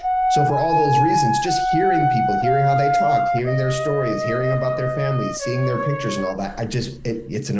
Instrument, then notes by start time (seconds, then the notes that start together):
flute
0.00 F#5
0.48 G#5
1.45 F#5
2.42 F5
3.42 D#5
5.39 C#5